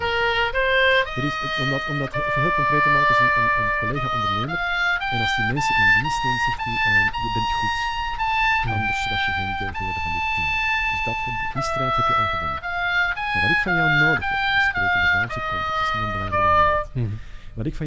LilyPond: \new Staff \with { instrumentName = "oboe" } { \time 4/4 \tempo 4 = 114 ais'4 c''4 dis''2 | d''2.~ d''8 dis''8~ | dis''8 f''4 g''4 a''4 ais''8~ | ais''8 a''4 ais''2 a''8~ |
a''8 g''2 a''4.~ | a''2 e''2 | f''4 gis''4 f''4 g''4 | f''4 dis''2 d''4 | }